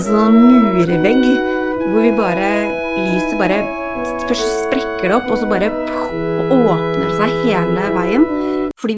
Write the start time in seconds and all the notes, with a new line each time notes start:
0.00 C#4 E4 A#4 E5
0.86 D#4 F#4 B4 F#5
1.74 E4 G#5
3.07 D#4
3.49 C#4 C#5
3.95 B3
4.36 A3 F#5
5.23 B3 D#4 B4
5.65 E5
6.09 E3 G#4
7.86 E4
8.26 D4 F#4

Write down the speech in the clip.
som en murvegg, hvor vi bare Lyset bare Først så sprekker det opp, og så bare åpner det seg hele veien. Fordi